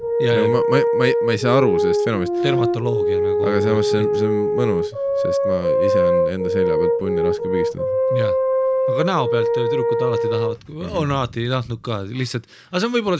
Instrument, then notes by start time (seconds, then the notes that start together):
horn
0.00 A#4
1.38 G#4
2.12 F4
2.79 G#4
4.92 C#5
5.61 C5
6.37 A#4
7.02 G#4
7.38 A#4
7.77 C5
9.15 A#4